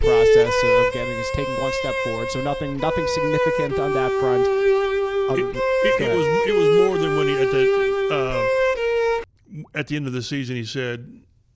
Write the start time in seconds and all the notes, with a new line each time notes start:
0.02 A4
0.44 B4
0.90 C5
2.78 B4
3.69 G4
5.54 C5
6.02 A#4
6.48 G#4
6.91 G4
8.31 C5
8.75 A#4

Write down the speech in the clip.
process of getting, is taking one step forward. So nothing, nothing significant on that front. Other than- It, it was it was more than when he at the uh, at the end of the season he said